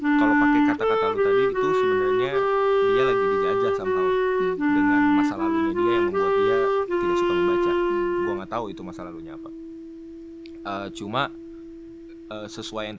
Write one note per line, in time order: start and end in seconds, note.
0.00 0.76 D4
0.78 1.15 A4
1.15 1.52 G4
1.52 2.28 F#4
2.30 3.81 G4
3.81 4.57 F#4
4.57 5.33 D4
5.35 5.72 E4
5.72 6.10 F4
6.11 6.87 G4
6.87 8.39 F4
8.39 12.93 E4